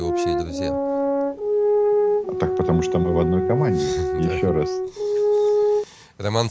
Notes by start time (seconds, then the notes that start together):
0.00 F4
0.47 C#4
1.37 G#4
2.23 F#4
4.96 G#4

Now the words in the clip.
и общие друзья. А так, потому что мы в одной команде. Еще раз. Роман